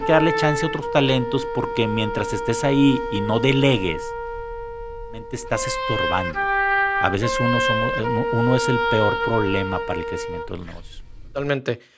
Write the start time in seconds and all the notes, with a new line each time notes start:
0.00 A4
0.80 A#4
5.51 C5
6.33 G4
7.21 C5
8.02 A#4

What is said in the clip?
que darle chance a otros talentos porque mientras estés ahí y no delegues, realmente estás estorbando. A veces uno, somos, eh, uno, uno es el peor problema para el crecimiento de los negocios. Totalmente.